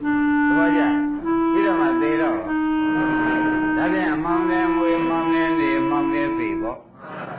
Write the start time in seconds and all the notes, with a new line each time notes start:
0.00 D4
1.21 E4
2.42 D#4
4.25 E4